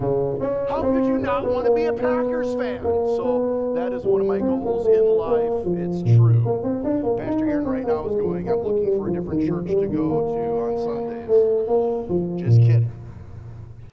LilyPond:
\new Staff \with { instrumentName = "tuba" } { \time 4/4 \tempo 4 = 149 cis4 cis'4 c'4 cis'8 b8 | ais4 b2 ais4 | b2 g4 c'8 ais8 | a4 ais4 f4 ais,4 |
ais8 c'8 d'8 ais8 dis'8 d'8 c'8 ais8 | gis8 f8 ais8 gis8 g8 f8 dis8 f8 | g8 dis8 ais2. | a4 ais4 f4 ais,4 | }